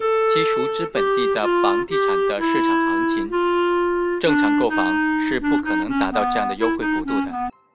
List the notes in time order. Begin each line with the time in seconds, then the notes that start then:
0.00 A4
0.93 G4
1.40 F4
1.88 G4
2.37 E4
3.28 F4
4.24 D4
4.66 D#4
5.40 D4
5.62 D#4
5.86 C#4
6.10 B3
6.57 E4
6.78 D#4
7.03 C#4
7.28 B3